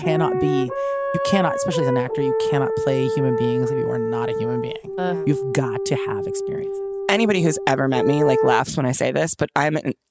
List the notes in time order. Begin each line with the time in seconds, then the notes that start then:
0.02 F#4
0.68 C#5
1.71 B4
2.08 A4
4.83 G4
7.92 A4